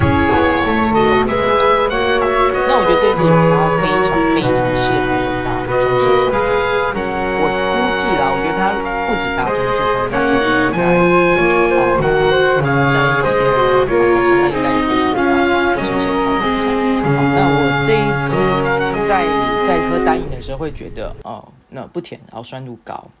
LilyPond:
<<
  \new Staff \with { instrumentName = "oboe" } { \time 4/4 \tempo 4 = 95 cis''4. dis''8 e''4 fis''8 e''8 | dis''4 cis''2 b'4~ | b'4 dis''4 f''4 fis''4~ | fis''2 f''4 dis''4 |
fis''4 gis''2 fis''4 | f''4 dis''4 cis''4 dis''4 | f''4 dis''2 f''4~ | f''4 dis''8 f''16 fis''16 dis''2 | }
  \new Staff \with { instrumentName = "flute" } { \time 4/4 gis'4 a'4 b'4 cis''4~ | cis''8 b'4. ais'4 fis'4~ | fis'4 b'2 ais'4~ | ais'2. c''4 |
cis''4 c''4 cis''8 c''8 ais'8 c''8 | cis''4 c''4 ais'4 gis'8 fis'8 | f'4 ais'4 gis'2~ | gis'4 ais'4 gis'4. fis'8 | }
  \new Staff \with { instrumentName = "viola" } { \time 4/4 e'4. fis'8 gis'4 fis'4~ | fis'8 gis'16 a'16 gis'4 fis'8 e'8 dis'4~ | dis'4 fis'4 gis'4 cis'4~ | cis'2. gis'4 |
cis'8 dis'8 f'2 fis'4 | gis'4. fis'8 f'4 dis'4 | cis'2 c'4 cis'4~ | cis'2. c'4 | }
  \new Staff \with { instrumentName = "double bass" } { \time 4/4 cis'8 b8 a4 gis4 ais4 | b4 e4 fis4 b,4~ | b,4 b8 ais8 gis4 fis4~ | fis2. gis4 |
ais4 f4 ais4 dis4 | cis4 gis4 ais4 c'4 | cis'4 fis4 gis4 cis4~ | cis4 fis4 gis2 | }
>>